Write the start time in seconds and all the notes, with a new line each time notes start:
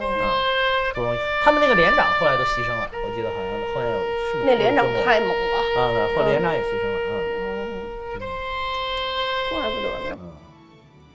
0.00 C5
0.94 D5
2.92 A#4
8.20 C5